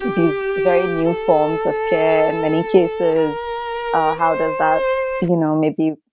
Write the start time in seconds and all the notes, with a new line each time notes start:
0.00 G4
1.04 A4
3.16 A#4
4.18 C5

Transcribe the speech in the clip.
These very new forms of care in many cases. Uh, how does that, you know, maybe